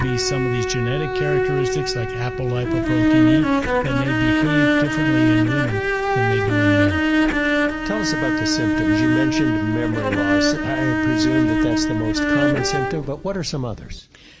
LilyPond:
\new Staff \with { instrumentName = "cello" } { \time 4/4 \tempo 4 = 148 fis'1~ | fis'2~ fis'8 e'8 dis'4~ | dis'8 cis'8 b8 cis'8 dis'4 d'4 | dis'4. d'8 g'2 |
d'4 dis'4 d'4 dis'4~ | dis'1~ | dis'8 d'16 c'16 d'4 dis'2~ | dis'2 d'4 g'4 | }